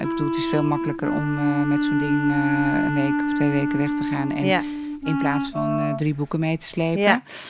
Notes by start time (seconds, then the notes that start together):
0.00 E4
0.99 D4
5.00 C#4
5.51 A3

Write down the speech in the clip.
Ik bedoel, het is veel makkelijker om eh, met zo'n ding een week of twee weken weg te gaan. En Ja. in plaats van drie boeken mee te slepen. Ja.